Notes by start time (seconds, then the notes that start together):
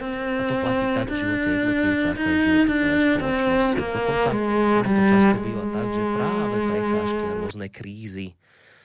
0.00 C4
1.08 D4
2.16 D#4
2.67 D4
3.19 C4
3.78 A#3
4.31 G#3
4.85 G3
5.35 G#3